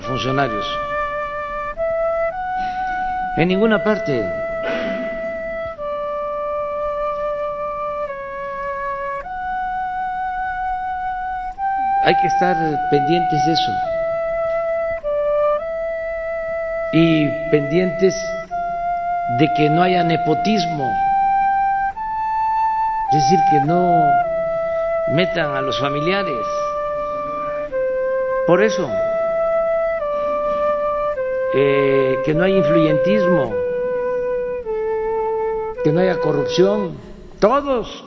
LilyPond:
\new Staff \with { instrumentName = "flute" } { \time 4/4 \tempo 4 = 52 d''4. e''8 fis''4 e''4~ | e''4 d''2 cis''4 | fis''2 g''4 fis''4 | e''4 d''8 e''2~ e''8 |
f''2 g''4 a''4 | g''8 f''8 e''4 d''2 | c''4 e''4 d''4 c''4 | d''8 c''8 b'4 a'4 b'4 | }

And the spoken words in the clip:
funcionarios. En ninguna parte. Hay que estar pendientes de eso y pendientes de que no haya nepotismo es decir, que no metan a los familiares. Por eso, eh, que no haya influyentismo, que no haya corrupción, todos,